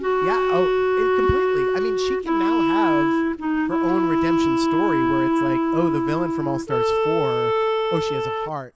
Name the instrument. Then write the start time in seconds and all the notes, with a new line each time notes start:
clarinet
0.00 F#4
2.23 E4
3.38 D#4
3.68 E4
6.67 A4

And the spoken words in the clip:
Yeah. Oh, it completely. I mean, she can now have her own redemption story where it's like, oh, the villain from All Stars 4, oh, she has a heart.